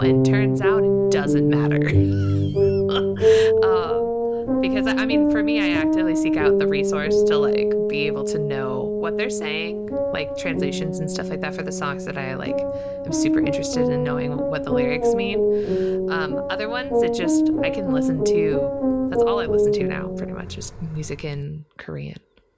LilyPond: \new Staff \with { instrumentName = "tuba" } { \time 4/4 \tempo 4 = 94 c4 g4 d4 g,4 | g4 a4 ais4 c'4 | d'4 dis'4 g4 gis4~ | gis2.~ gis8 cis'8~ |
cis'8 fis2. cis'8~ | cis'8 dis'8 cis'8 b4 cis'8 b8 ais8 | gis8 fis4 cis'4 ais8 dis'8 cis'8 | c'8 gis8 cis'8 c'8 ais8 gis8 fis4 | }